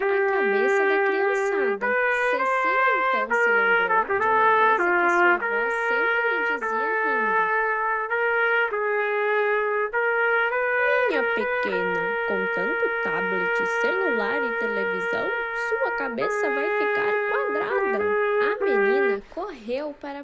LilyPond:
\new Staff \with { instrumentName = "trumpet" } { \time 4/4 \tempo 4 = 100 g'2. b'4 | c''4. ais'4 a'16 g'16 a'4 | f'4 ais'2 a'4~ | a'4. ais'4 gis'4.~ |
gis'8 ais'4 b'4 ais'8 b'8 ais'8~ | ais'1~ | ais'2. gis'4~ | gis'4. g'8 gis'4 g'4 | }